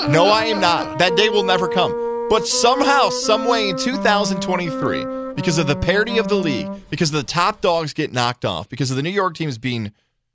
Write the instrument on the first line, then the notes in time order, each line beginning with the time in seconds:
bassoon
0.00 D4
0.32 D#4
1.05 A#3
2.49 B3
3.21 C4
3.91 G3
4.63 C4
5.35 F#3
6.06 G3